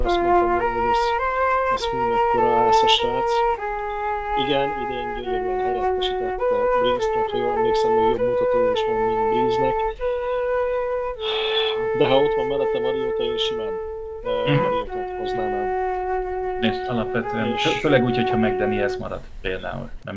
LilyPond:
\new Staff \with { instrumentName = "flute" } { \time 4/4 \tempo 4 = 101 f'4 ais'4 c''4 ais'4 | a'4 ais'4 gis'2~ | gis'8. fis'2 b'4 a'16~ | a'16 gis'8 a'4 b'4 a'4~ a'16~ |
a'8. b'2 a'4~ a'16~ | a'1 | b'4 fis'2.~ | fis'4 gis'4 fis'2 | }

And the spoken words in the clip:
azt mondtam volna, hogy ez, ez hú, mekkora ász a srác. Igen, idén gyönyörűen helyettesítette Breeze-nek, ha jól emlékszem, még jobb mutatója is van, mint Breeze-nek. De ha ott van mellette Mariota, én simán uh-huh. Mariotát hoznám el. Nézd, alapvetően, és... főleg úgy, hogyha McDaniels marad például, mert